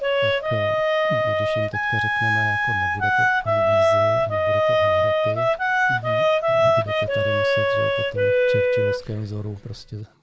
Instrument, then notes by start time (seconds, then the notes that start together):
clarinet
0.00 C#5
0.41 D#5
1.72 G#5
3.00 F#5
3.45 E5
4.29 D#5
5.35 E5
5.58 F#5
6.02 D#5
6.41 E5
6.85 D#5
7.07 C#5
8.14 B4